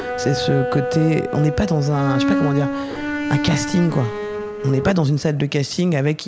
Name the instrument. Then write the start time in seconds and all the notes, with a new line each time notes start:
double bass
0.00 B3
1.92 C#4
2.95 D4
3.89 G#3